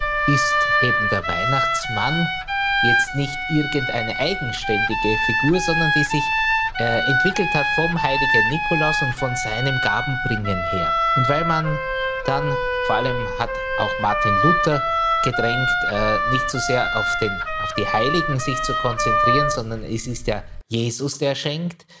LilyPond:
\new Staff \with { instrumentName = "oboe" } { \time 4/4 \tempo 4 = 98 d''2 e''4 fis''4 | g''4 fis''2~ fis''8 g''8 | a''4 gis''4 a''4 fis''4 | gis''4 a''4 gis''4 fis''4~ |
fis''4 e''2 c''4 | b'2 c''4 d''4 | e''4 f''4 d''4 f''4~ | f''8 dis''8 d''4 dis''4 d''4 | }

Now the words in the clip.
ist eben der Weihnachtsmann jetzt nicht irgendeine eigenständige Figur, sondern die sich äh, entwickelt hat vom heiligen Nikolaus und von seinem Gabenbringen her. Und weil man dann, vor allem hat auch Martin Luther gedrängt, äh, nicht so sehr auf, den, auf die Heiligen sich zu konzentrieren, sondern es ist ja Jesus, der schenkt.